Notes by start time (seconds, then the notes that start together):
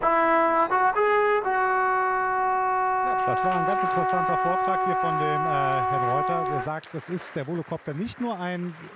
0.02 E4
0.70 F#4
0.95 G#4
1.44 F#4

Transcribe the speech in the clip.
wirklich Live-Eindruck unserer Neuartigkeit ja, das war ein ganz interessanter Vortrag hier von dem äh, Herrn Reuter. Der sagt, das ist der Volocopter nicht nur ein